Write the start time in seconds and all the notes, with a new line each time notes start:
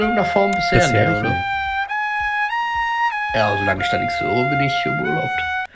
0.00 F5
1.23 G5
1.88 G#5
2.49 A#5
3.11 G#5
3.79 F5
5.04 F#5